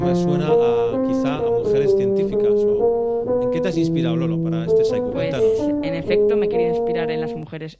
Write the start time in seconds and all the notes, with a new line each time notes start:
0.00 F3
0.47 A#3
0.92 C4
1.38 A#3
1.63 G#3
1.84 G3
2.31 G#3
2.79 A#3
3.26 B3
3.72 E3
4.66 A3
4.88 B3
5.13 C#4
5.36 A3
5.58 D4
5.80 C#4
6.06 G#3
6.51 A#3